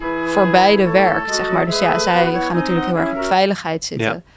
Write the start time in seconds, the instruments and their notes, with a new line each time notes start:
0.00 bassoon E3, clarinet E4, oboe G#4, flute B4
0.83 bassoon A3, oboe A4, flute C#5
1.26 bassoon G#3, clarinet F#4, flute D#5
1.48 bassoon F#3
1.65 bassoon G#3, clarinet G#4, oboe B4, flute E5
1.88 bassoon A3
2.11 bassoon B3, clarinet F#4, flute F#5
2.31 clarinet E4, oboe C#5
2.49 bassoon C4, clarinet D#4, oboe D#5, flute G#5
2.75 flute F#5
2.92 bassoon C#4, clarinet E4, oboe G#4, flute E5
3.15 clarinet F#4, oboe A#4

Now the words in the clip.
voor beide werkt, zeg maar. Dus ja, zij gaan natuurlijk heel erg op veiligheid zitten.